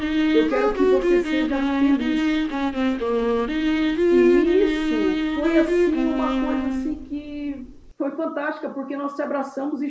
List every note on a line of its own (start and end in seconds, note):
0.00 0.49 D#4
0.50 0.75 G#4
0.75 1.00 F#4
1.02 1.24 F4
1.24 1.48 D#4
1.50 1.99 C#4
1.99 2.48 D#4
2.50 2.73 C#4
2.73 2.98 C4
3.00 3.48 A#3
3.48 3.96 D#4
3.96 4.45 F4
4.45 5.43 D#4
5.43 5.67 E4
5.67 5.92 F4
5.93 6.91 C4